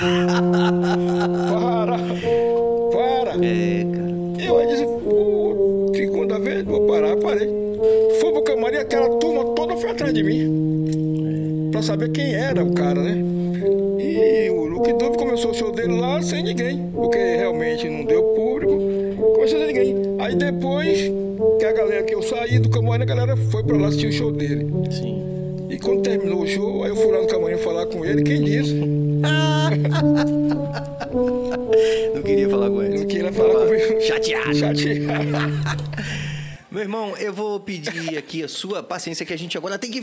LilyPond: \new Staff \with { instrumentName = "tuba" } { \time 4/4 \tempo 4 = 54 f2 ais4 f4 | ais8 gis8 g4 gis4 a4 | ais4 dis2~ dis16 f8.~ | f16 g8 a8 ais4 f4 ais8.~ |
ais16 a8 g8 a8 g8 f8 g8 a8.~ | a16 a,4 d4 fis4 g8.~ | g16 a4 d4.~ d16 d'8 cis'8 | b8 a8 g4 a4 d4 | }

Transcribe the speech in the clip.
para! Para! É, cara. Eu aí disse, pô, segunda vez, vou parar, parei. Fui pro camarim, aquela turma toda foi atrás de mim. Pra saber quem era o cara, né? E o Luke Dube começou o show dele lá sem ninguém, porque realmente não deu público. Começou sem ninguém. Aí depois que a galera que eu saí do camarim, a galera foi pra lá assistir o show dele. Sim. E quando terminou o show, aí eu fui lá no camarim falar com ele, quem disse? Não queria falar com ele. Não queria falar Tava comigo. Chateado. Chateado. Meu irmão, eu vou pedir aqui a sua paciência que a gente agora tem que